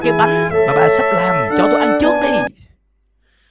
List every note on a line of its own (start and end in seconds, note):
0.00 0.50 E3
0.00 0.53 E4
0.00 0.51 G#4
0.00 0.50 G#5
0.50 1.49 A3
0.50 2.01 A4
0.50 1.51 C#5
0.50 1.50 E5
1.49 1.99 D4
1.49 2.47 D5
1.49 2.00 F#5
2.01 2.47 B3
2.01 2.47 D4
2.01 2.47 G#5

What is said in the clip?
cái bánh mà bà sắp làm, cho tôi ăn trước đi.